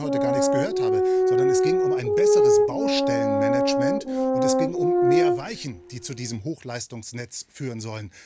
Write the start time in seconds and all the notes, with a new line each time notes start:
0.00 C#4
0.66 F#4
2.03 G#4
2.68 C#4
4.04 C4
4.73 F4